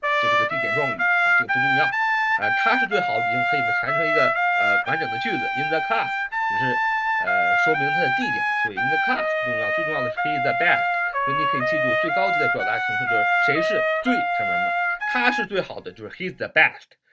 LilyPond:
\new Staff \with { instrumentName = "trumpet" } { \time 4/4 \tempo 4 = 124 d''4 e''4 f''4 g''4 | a''4 g''4 f''2 | e''4 f''4 g''2~ | g''4 a''2 f''4 |
g''4 gis''4 g''4 dis''4~ | dis''4 f''2 cis''4 | dis''4 f''4 fis''4 f''4 | dis''4 f''2 gis''4 | }